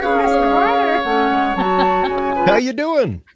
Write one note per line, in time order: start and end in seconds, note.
0.00 1.04 C#4
0.00 1.03 G#4
0.00 2.35 C#5
0.00 1.02 F5
1.02 1.30 A3
1.02 1.55 C#4
1.02 1.54 F#5
1.30 1.55 G#3
1.55 2.07 F#3
1.55 2.35 F#4
1.55 2.07 A5
2.08 2.59 C#3
2.08 2.59 G#5
2.35 2.59 F4
2.35 2.59 B4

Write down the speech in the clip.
Mr. Runner. How you doing?